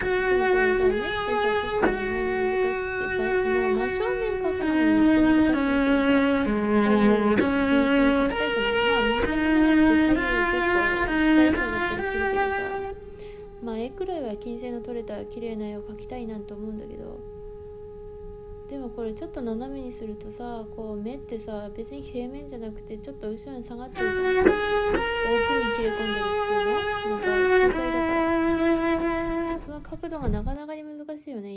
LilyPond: \new Staff \with { instrumentName = "cello" } { \time 4/4 \tempo 4 = 65 fis'4 gis'4 fis'2~ | fis'4 dis'4 cis'4 gis4 | cis'4 ais'4 dis'4 f'4 | dis'8 f'8 g'4 gis'2~ |
gis'1~ | gis'1~ | gis'2 fis'8 gis'8 ais'4 | gis'4. fis'8 e'2 | }